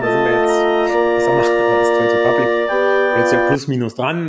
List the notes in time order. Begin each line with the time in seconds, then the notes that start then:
0.00 A3 F4 D#5 A5
0.46 A#5
0.88 A#3 D5
2.67 B3 G4 G5
3.12 F4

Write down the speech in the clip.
Da sind wir jetzt, ich sag mal, das Trade Republic jetzt ja plus minus dran.